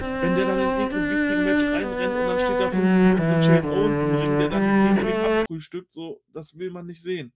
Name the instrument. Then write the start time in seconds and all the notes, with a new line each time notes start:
cello
0.00 C4
0.90 D4
1.81 B3
2.71 F#3
3.18 E3
3.62 D3
4.50 G3
5.02 A3